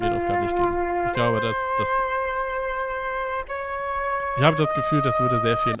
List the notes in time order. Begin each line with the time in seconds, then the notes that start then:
0.00 F4
1.13 C5
3.48 C#5
4.62 D#5